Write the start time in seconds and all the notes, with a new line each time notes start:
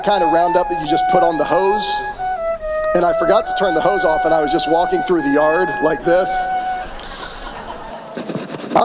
0.00 G#5
0.45 A5
0.62 G#5
0.85 F#5
1.28 G#5
2.16 F#5
2.36 E5
2.59 D#5
3.03 E5
3.42 F#5
5.14 G#5
6.02 F#5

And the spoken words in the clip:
kind of Roundup that you just put on the hose. And I forgot to turn the hose off, and I was just walking through the yard like this. I